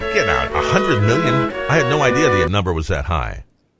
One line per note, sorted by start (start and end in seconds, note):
0.00 1.00 A3
0.00 0.50 A4
0.00 0.49 C#5
0.00 0.49 E5
0.49 0.98 F#4
0.49 0.98 B4
0.49 1.01 D#5
0.98 1.51 G#3
0.98 1.48 E4
0.98 1.48 B4
0.98 1.51 E5
1.49 2.00 A#3
1.49 2.48 F#4
1.49 1.99 C#5
1.99 2.48 B3
1.99 2.48 B4
1.99 2.48 D5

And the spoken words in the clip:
Get out. 100 million? I had no idea the number was that high.